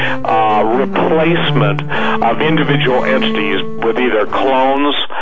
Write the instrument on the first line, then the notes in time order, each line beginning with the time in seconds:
double bass
0.00 C4
0.24 B3
0.48 A3
0.71 G3
0.97 F3
1.21 E3
1.44 D3
1.94 A3
2.43 E3
2.64 D3
2.85 A3
4.32 D4
4.53 C4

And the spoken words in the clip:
uh, replacement of individual entities with either clones,